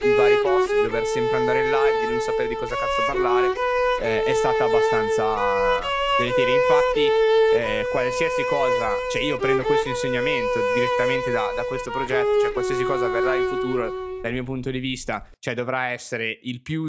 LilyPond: \new Staff \with { instrumentName = "violin" } { \time 4/4 \tempo 4 = 134 gis'4 fis'8 gis'8 a'2~ | a'2 cis''4 fis'4 | b'4 a'2. | b'4 cis''4 b'4. a'8~ |
a'4 b'2.~ | b'4 g'8 a'8 b'2~ | b'2~ b'8 ais'8 gis'4 | fis'1 | }